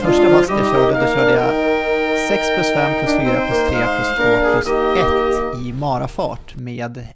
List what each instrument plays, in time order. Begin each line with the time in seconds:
0.00 bassoon G#3, horn D4, viola F4, oboe F5
0.27 bassoon F3
0.47 bassoon G3, horn D#4, viola G4, oboe D#5
0.71 bassoon D#3
0.93 bassoon A#3, viola A#4, oboe F5
1.16 horn D4
1.40 bassoon D#3, horn D#4, oboe G5
2.80 bassoon D#4
3.05 bassoon D4
3.24 bassoon C4, viola C5
3.49 bassoon A#3
3.72 bassoon G#3, oboe F5
4.16 bassoon A#3, horn D4, viola A#4
4.43 viola G#4
4.63 bassoon D#3, horn A#3, viola G4, oboe D#5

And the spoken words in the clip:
första passet jag körde, då körde jag 6 plus 5 plus 4 plus 3 plus 2 plus 1 i marafart med